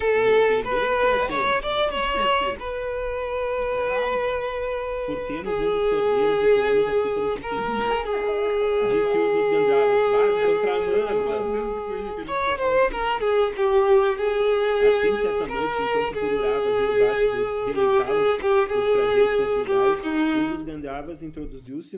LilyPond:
\new Staff \with { instrumentName = "violin" } { \time 4/4 \tempo 4 = 93 a'4 b'4 cis''8 d''8 cis''4 | b'1~ | b'8 gis'2. ais'8~ | ais'8 gis'2.~ gis'8~ |
gis'2. cis''8 c''8 | ais'8 gis'8 g'4 gis'2 | ais'4 gis'2~ gis'8 g'8 | gis'8 g'8 gis'4. g'8 dis'4 | }